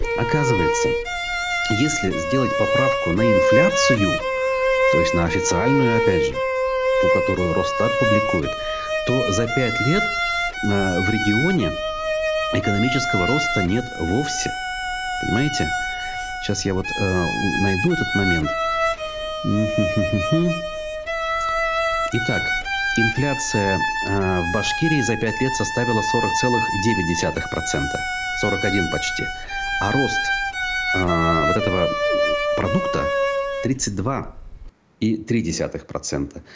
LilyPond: \new Staff \with { instrumentName = "violin" } { \time 4/4 \tempo 4 = 57 ais'4 f''4 cis''4 c''8 cis''16 dis''16 | c''4 ais'4 c''4 cis''4 | dis''4 f''4 fis''4 dis''4 | f''4 fis''2. |
gis''4 fis''8 e''8 dis''2 | e''4 fis''8 g''8 a''4 gis''4 | a''2 fis''2 | g''4 fis''8 e''8 d''4 cis''4 | }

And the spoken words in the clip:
Оказывается, если сделать поправку на инфляцию, то есть на официальную, опять же, ту, которую Росстат публикует, то за пять лет э, в регионе экономического роста нет вовсе. Понимаете? Сейчас я вот э, найду этот момент. Итак, инфляция э, в Башкирии за 5 лет составила 40,9%. 41 почти. А рост вот этого продукта 32,3%.